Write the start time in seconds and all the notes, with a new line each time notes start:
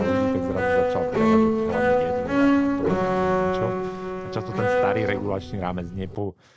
0.00 C4
0.57 B3
1.15 A3
1.71 B3
2.27 C#4
2.88 F#3
4.58 B3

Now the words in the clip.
ľudí, tak zrazu začala prevážať hlavne jedlo a, a tovar alebo neviem čo. A často ten starý regulačný rámec nepo,